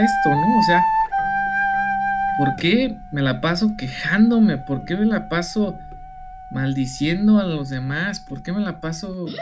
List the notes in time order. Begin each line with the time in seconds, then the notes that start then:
0.00 G5
0.34 A5
1.10 G5
2.56 F#5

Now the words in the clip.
esto, no? O sea, ¿por qué me la paso quejándome? ¿Por qué me la paso maldiciendo a los demás? ¿Por qué me la paso